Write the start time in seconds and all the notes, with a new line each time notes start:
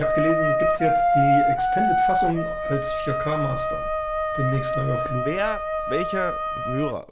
0.00 D#5
0.78 F5
1.55 F#5
2.34 D#5